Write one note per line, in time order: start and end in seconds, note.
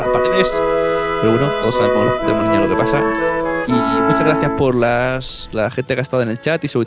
0.00 0.50 B3
0.00 0.48 F#4
0.00 2.94 B4
0.00 0.49 D#5
0.48 1.43 E3
0.48 1.70 G#4
0.48 1.71 E5
1.43 1.68 G#3
1.70 2.19 B3
1.70 2.18 F#4
1.70 2.18 D#5
2.18 2.45 G#3
2.18 3.64 E4
2.18 2.66 E5
2.45 2.69 E3
2.70 3.17 A3
2.70 3.18 C#5
2.94 3.43 A4
3.17 3.66 E3
3.17 3.42 B4
3.42 3.68 G#4
3.42 3.66 C#5
3.66 4.64 A2
3.66 4.64 C#4
3.66 4.66 E4
3.66 4.66 A4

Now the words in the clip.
las paredes. Pero bueno, todos sabemos los que tenemos niños lo que pasa. Y muchas gracias por las, la gente que ha estado en el chat y sobre